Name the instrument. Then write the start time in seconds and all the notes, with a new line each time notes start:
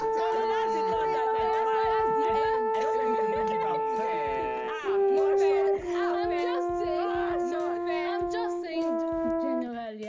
horn
0.00 A4
4.83 G4
5.81 F4
8.70 E4